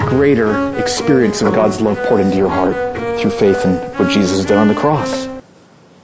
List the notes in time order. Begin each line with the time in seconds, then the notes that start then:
0.00 G#3
0.49 C#4
0.72 B3
1.00 A#3
1.20 G#3
1.49 F#3
1.93 B3
2.49 C#4
2.70 B3
2.97 A#3
3.43 B3
3.93 C#4
4.44 D4
4.93 C4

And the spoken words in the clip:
greater experience of God's love poured into your heart through faith in what Jesus has done on the cross.